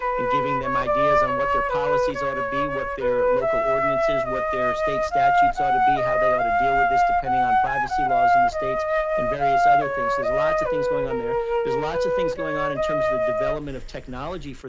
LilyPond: \new Staff \with { instrumentName = "flute" } { \time 4/4 \tempo 4 = 141 b'4. cis''8 d''4 cis''4 | b'4 cis''2 b'4 | e''2 dis''2 | f''4 fis''4 dis''4 f''4~ |
f''4 fis''4 gis''8 fis''8 f''4 | dis''2 f''4 cis''4 | dis''4 b'4 ais'2 | b'4 cis''4 dis''2 | }